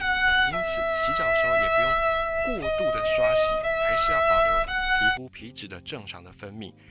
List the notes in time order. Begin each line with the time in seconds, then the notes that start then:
0.00 F#5
0.52 E5
2.61 D#5
3.63 E5
4.67 F#5